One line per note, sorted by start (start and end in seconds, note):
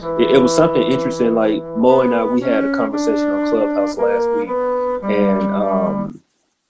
0.00 1.84 E3
1.87 2.39 B3
2.39 2.90 C#4
2.90 3.96 D4
3.97 4.46 A#3
4.46 4.99 B3
5.02 6.07 G3